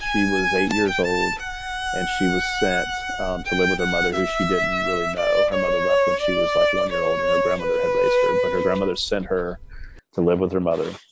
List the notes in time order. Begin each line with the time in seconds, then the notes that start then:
0.00 G#5
0.69 A5
0.87 G5
1.03 A5
1.39 F#5
3.45 G5
3.78 F#5
4.12 E5
5.17 D5
5.51 C#5
6.20 D5
6.90 C#5
7.58 B4